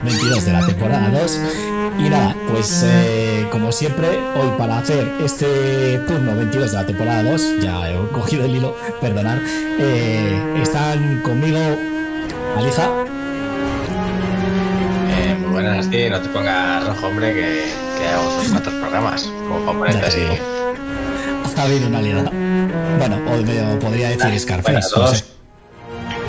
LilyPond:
\new Staff \with { instrumentName = "cello" } { \time 4/4 \tempo 4 = 78 dis8 f8 g8 dis8 gis8 g8 gis8 f8 | ais4 c'4 cis'4 d'4~ | d'4 dis'4 ais2 | dis'4 dis4 dis'2 |
b4 cis'4 fis2~ | fis4 cis'4 dis'4 c'4 | cis'4 gis4 ais8 b8 cis'4 | cis4 fis8 e8 dis8 cis8 b,4 | }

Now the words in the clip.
22 de la temporada 2. Y nada, pues eh, como siempre, hoy para hacer este turno 22 de la temporada 2, ya he cogido el hilo, perdonar, eh, están conmigo Alija. No te pongas rojo, hombre, que, que hagamos unos cuantos programas, como para ponerte así. Ha habido una aliada. Bueno, o, podría decir ah, Scarface. no, sé.